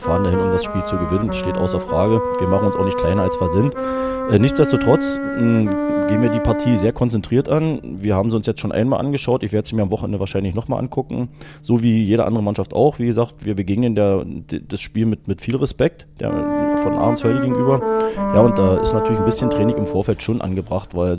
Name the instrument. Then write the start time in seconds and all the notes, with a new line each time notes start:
bassoon
0.02 B3
0.32 A#3
0.62 G#3
1.26 F#3
1.85 B3
3.73 C4
4.38 C#4
5.63 D4
6.87 D3
16.27 D4
17.19 C#4
17.47 B3
17.78 A3
18.15 G3
18.73 A3
19.37 D3